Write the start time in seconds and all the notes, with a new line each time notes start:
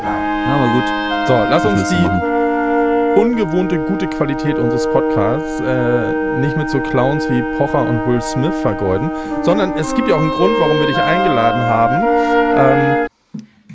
0.00 G#3 D#4 C5 G#5
1.09 F5
2.17 A#3 D4 A#4
3.27 D#3 D#4 G5
7.63 D#4
9.28 D4
9.82 C4 C5
10.37 A#3
10.90 G#3 F5
11.99 A#3 D4 A#4
12.55 G#4